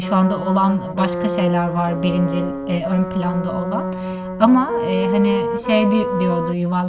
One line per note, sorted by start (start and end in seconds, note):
0.01 0.94 F#3
0.94 1.85 F3
1.85 2.79 C#3
2.84 4.67 F#3
4.67 5.61 A#3
5.62 6.53 B3